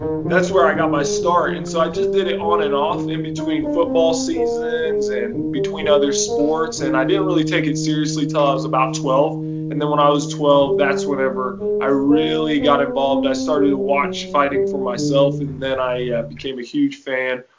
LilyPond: \new Staff \with { instrumentName = "tuba" } { \time 4/4 \tempo 4 = 124 dis8 f8 g8 dis8 gis8 fis8 f4 | g4 gis4 dis4 dis'8 d'8 | c'4 ais4 gis4 dis8 g8 | gis4 ais4 dis2~ |
dis1~ | dis2 g2 | gis4 ais4 b4 c'4 | g4 fis4 g4 d4 | }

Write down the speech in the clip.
that's where I got my start, and so I just did it on and off in between football seasons and between other sports, and I didn't really take it seriously till I was about 12, And then when I was 12, that's whenever I really got involved. I started to watch fighting for myself, and then I uh, became a huge fan.